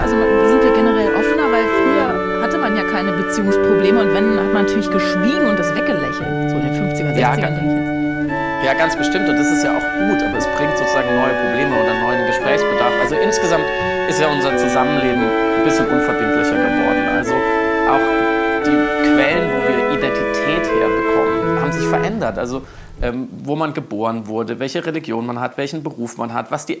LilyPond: <<
  \new Staff \with { instrumentName = "trumpet" } { \time 4/4 \tempo 4 = 87 a'4. b'8 c''4 d''4~ | d''4 b'2 d''4~ | d''4 fis''2. | a''4 fis''4. g''8 a''4 |
gis''4 a''4 gis''16 b''8. a''4~ | a''4 g''2 fis''4 | g''4 a''4 g''4 fis''4 | e''4 d''4 c''4 b'4 | }
  \new Staff \with { instrumentName = "clarinet" } { \time 4/4 e'2 a'2~ | a'4 g'2 a'4~ | a'1~ | a'2. d''4~ |
d''4 cis''8 c''8 d''4 cis''4~ | cis''4 d''4 a'2 | b'4 a'2. | b'2~ b'8 a'4 gis'8 | }
  \new Staff \with { instrumentName = "cello" } { \time 4/4 c'4. d'8 e'4 d'4~ | d'1~ | d'1 | e'4 d'2 fis'4~ |
fis'2 f'4 fis'4~ | fis'2 e'4 d'4~ | d'4 e'2 d'4 | b4 e'2. | }
  \new Staff \with { instrumentName = "tuba" } { \time 4/4 a2~ a8 g8 fis4~ | fis4 g2 fis4~ | fis4 d2 d'4 | cis'4 d'2 cis'4 |
b4 cis'4 gis4 a4 | fis4 b4 cis'4 d'4 | b4 cis'2 d'4 | gis2 a4 e4 | }
>>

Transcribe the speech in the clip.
Also sind wir generell offener? Weil früher hatte man ja keine Beziehungsprobleme und wenn, hat man natürlich geschwiegen und das weggelächelt. So in den 50ern, 60ern, ja, denke ich jetzt. Ja, ganz bestimmt. Und das ist ja auch gut, aber es bringt sozusagen neue Probleme oder neuen Gesprächsbedarf. Also insgesamt ist ja unser Zusammenleben ein bisschen unverbindlicher geworden. Also auch die Quellen, wo wir Identität herbekommen, haben sich verändert. Also ähm, wo man geboren wurde, welche Religion man hat, welchen Beruf man hat, was die